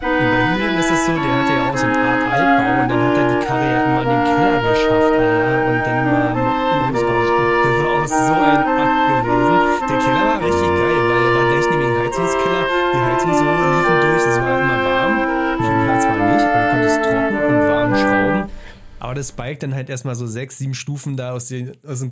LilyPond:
<<
  \new Staff \with { instrumentName = "flute" } { \time 4/4 \tempo 4 = 104 fis''4 gis''4 a''4 gis''4 | f''8 fis''8 gis''4 fis''4 f''4 | dis''4 g''2 a''4 | ais''2 g''4 a''4 |
ais''4 a''4 ais''2~ | ais''2 a''2 | g''2. a''8 g''8 | f''4 e''4 d''4 b'4 | }
  \new Staff \with { instrumentName = "oboe" } { \time 4/4 b'2 cis''4 gis'4~ | gis'4 ais'2.~ | ais'2. c''4 | d''2 ais'4 c''4 |
ais'4 c''4 d''2~ | d''4 c''2 d''4~ | d''4 c''4. ais'8 a'4~ | a'2. g'4 | }
  \new Staff \with { instrumentName = "clarinet" } { \time 4/4 dis'4 e'2 dis'4 | cis'8 dis'8 f'4 dis'4 d'4 | dis'1 | f'2 dis'2 |
f'4 dis'4 f'2~ | f'4 g'4 f'2~ | f'2 e'2~ | e'8 d'4 cis'8 d'2 | }
  \new Staff \with { instrumentName = "bassoon" } { \time 4/4 b4 e'4 cis'4 c'4 | cis'4 d'4 dis'4 ais4 | dis2 dis'8 d'8 c'4 | ais2 dis'8 d'8 c'4 |
d'4 c'4 ais2~ | ais4 e'4 f'8 e'8 d'8 c'8 | ais4 c'2 cis'4 | d'4 a4 d4 g4 | }
>>